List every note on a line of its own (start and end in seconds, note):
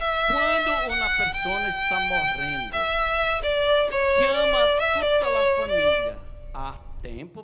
0.00 0.88 E5
0.88 1.33 F#5
1.33 2.70 G5
2.72 3.41 E5
3.42 3.88 D5
3.91 4.33 C#5
4.33 4.79 D5
4.79 5.02 E5
5.02 5.23 D5
5.23 5.68 C#5
5.68 6.14 D5